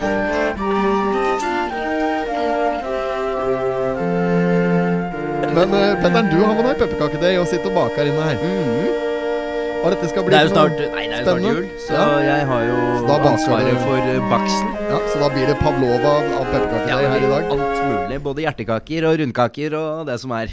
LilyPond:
<<
  \new Staff \with { instrumentName = "flute" } { \time 4/4 \tempo 4 = 106 g''4 ais''4 a''4 g''4 | f''4 e''2 f''4~ | f''2 g''2 | f''1~ |
f''1~ | f''4 g''4 gis''4 g''4 | gis''16 g''16 gis''8 ais''4 dis''4 gis''4 | g''8 f''8 fis''2 f''4 | }
  \new Staff \with { instrumentName = "viola" } { \time 4/4 ais'8 c''8 d''4 dis''8 f''8 ais'4~ | ais'4 g'2 a'4~ | a'4 ais'2.~ | ais'1~ |
ais'1~ | ais'1 | c''4 cis''4 c''2 | ais'4 gis'8 ais'8 c''4 cis''4 | }
  \new Staff \with { instrumentName = "horn" } { \time 4/4 d'4 g'4. f'8 dis'4 | d'4 c'2.~ | c'4 f'2 dis'4 | d'1~ |
d'1~ | d'4 dis'4 f'4 dis'4~ | dis'2 gis'4 dis'8 f'8 | fis'8 f'8 dis'4 gis'2 | }
  \new Staff \with { instrumentName = "cello" } { \time 4/4 g8 a8 g4 c'8 d'8 dis'4 | ais4 c'4 c4 f4~ | f4 d4 dis8 f8 g8 dis8 | ais1~ |
ais1~ | ais4 dis'4 d'4 dis'4 | c'4 g4 gis8 ais8 c'8 cis'8 | dis'8 cis'8 c'8 ais8 gis4 cis'4 | }
>>